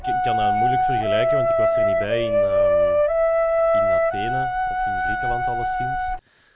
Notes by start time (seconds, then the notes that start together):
0.00 F#5
1.02 E5
2.08 D5
3.07 E5
4.10 F#5